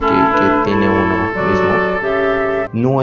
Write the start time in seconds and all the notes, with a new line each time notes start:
0.00 A3 C#4 E4 A4
0.31 D4 B4
0.65 E4 A4 C#5
1.33 F#3 F#4 D5
1.99 C#3 G4 E5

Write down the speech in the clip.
que, que tiene uno mismo. No